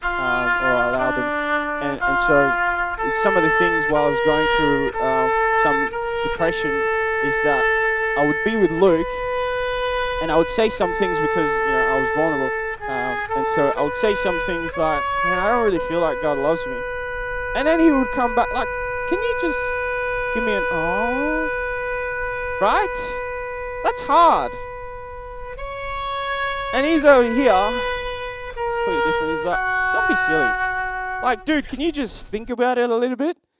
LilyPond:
\new Staff \with { instrumentName = "oboe" } { \time 4/4 \tempo 4 = 61 f'4 d'4 f'4 a'4 | ais'4 a'4 ais'8 a'4.~ | a'4 b'2 a'4~ | a'4 gis'8 a'8 b'4 cis''4 |
b'1~ | b'1~ | b'2 cis''4. b'8~ | b'4 ais'4 fis'2 | }